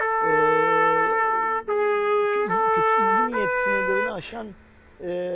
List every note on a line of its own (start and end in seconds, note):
0.00 1.64 A4
1.67 2.48 G#4
2.48 3.31 A4
3.32 4.14 B4